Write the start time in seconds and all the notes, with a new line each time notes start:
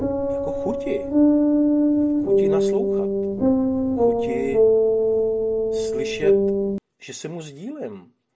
0.00 C#4
1.11 D4
2.25 G3
3.40 C4
3.96 A#3
4.52 A3
6.22 G3